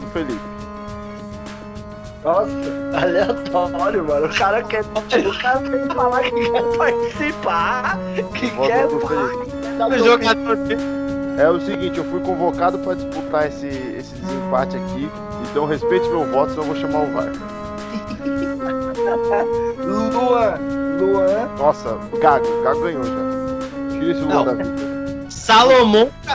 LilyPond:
\new Staff \with { instrumentName = "bassoon" } { \time 4/4 \tempo 4 = 76 gis2. cis'4~ | cis'4 gis2 cis'8 b8 | ais4 gis4 fis8 gis8 ais8 b8 | cis'1~ |
cis'2 fis4 gis4 | ais8 c'8 cis'4 gis4 cis'8 c'8 | ais4 c'4 cis'4 gis4 | ais4 c'4 cis'2 | }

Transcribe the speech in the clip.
do Felipe. Nossa, aleatório, mano. O cara quer. O cara vem falar que quer participar, que Voto quer. do Felipe. O jogador. É o seguinte, eu fui convocado pra disputar esse, esse desempate aqui, então respeite meu voto, senão eu vou chamar o VAR. Luan, Luan, Nossa, Gago, Gago ganhou já. Tira esse Luan Não. da vida. Salomão,